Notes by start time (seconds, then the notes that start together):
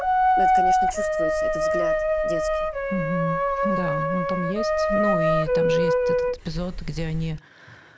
0.00 F#5
0.93 D#5
2.72 C#5
4.53 D#5
5.46 B4